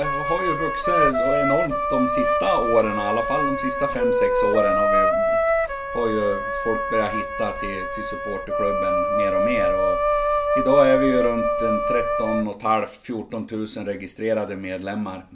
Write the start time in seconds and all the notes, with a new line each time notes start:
0.02 C#5
0.83 D5
1.12 E5
1.69 D5
2.82 C#5
3.97 B4
4.54 D#5
5.10 E5
5.67 C#5
8.48 D5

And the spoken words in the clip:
har ju vuxit enormt de sista åren, i alla fall de sista 5-6 åren har vi har ju folk börjat hitta till, till supporterklubben mer och mer. Och Idag är vi ju runt 13 500 14 000 registrerade medlemmar.